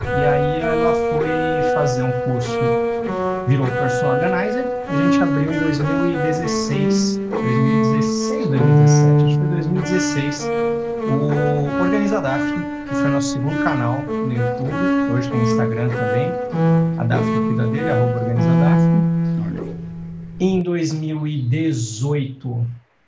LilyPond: \new Staff \with { instrumentName = "double bass" } { \time 4/4 \tempo 4 = 98 b4 ais4 b2 | ais4 fis4 b2 | cis'4 d'8 cis'8 b8 a8 g4 | a2 d2 |
d'4 ais4 a8 b8 cis'4 | d'4 cis'4 d'4 a8 b8 | cis'4 a4 b4 e4 | a4 b4 e2 | }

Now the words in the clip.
E aí ela foi fazer um curso, virou Personal Organizer, a gente abriu em 2016, 2016, 2017, acho que foi 2016, O Organiza Daphne, que foi nosso segundo canal no YouTube, hoje tem Instagram também. A Daphne cuida dele, arroba Organiza Daphne. Olha aí. Em 2018,